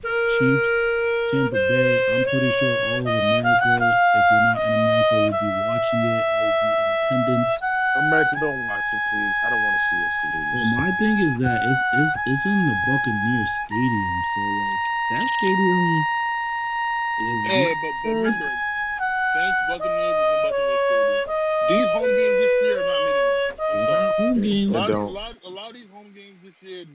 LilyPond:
\new Staff \with { instrumentName = "clarinet" } { \time 4/4 \tempo 4 = 79 ais'2 c''4 cis''4 | dis''8 f''16 fis''16 f''4 dis''4 e''4~ | e''2 fis''4 gis''4~ | gis''2. fis''4 |
gis''2 ais''2~ | ais''1 | gis''4 fis''4 dis''4 cis''4 | dis''4 b'4 cis''4 dis''4 | }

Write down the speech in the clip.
Chiefs, Tampa Bay. I'm pretty sure all of America, if you're not in America, will be watching it. I will be in attendance. America, don't watch it, please. I don't want to see us lose. Well, my thing is that it's it's it's in the Buccaneers Stadium, so like that stadium is Hey, but, but remember, Saints Buccaneers was in Buccaneers Stadium. These home games this year are not meaning much. I'm it's sorry. not home A lot, of, a, lot, a lot of these home games this year